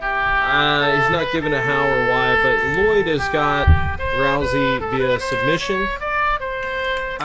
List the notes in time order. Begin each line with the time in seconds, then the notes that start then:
0.01 G4
0.80 A4
1.18 B4
1.41 A4
3.17 G4
3.98 C5
4.41 B4
4.80 A4
4.99 B4
5.19 C5
5.59 C#5
6.00 D5
6.40 C5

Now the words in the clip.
Uh, he's not given a how or why, but Lloyd has got Rousey via submission. I